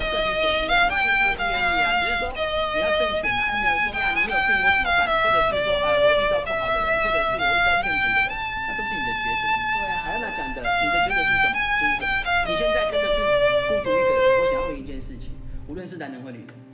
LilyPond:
\new Staff \with { instrumentName = "violin" } { \time 4/4 \tempo 4 = 130 dis''4. f''8 g''4 f''4~ | f''4 dis''2 gis''4~ | gis''8 g''8 gis''16 g''4~ g''16 f''8 e''4 | d''2 e''2 |
f''4 g''4 a''2~ | a''2. f''4 | g''4 gis''4 g''8 f''8 dis''4 | d''2 c''2 | }